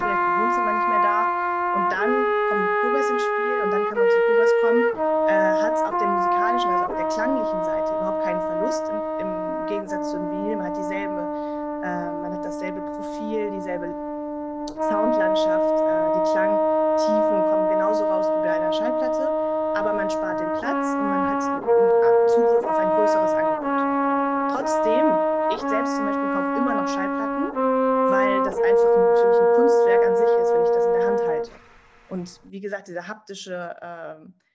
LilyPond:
\new Staff \with { instrumentName = "trombone" } { \time 4/4 \tempo 4 = 61 f'2 gis'2 | ais'4 dis'4 f'4 dis'4~ | dis'2 d'2~ | d'2. dis'4~ |
dis'1~ | dis'4 cis'4 ais4 dis'4 | cis'4 dis'4 cis'2 | c'4 ais2. | }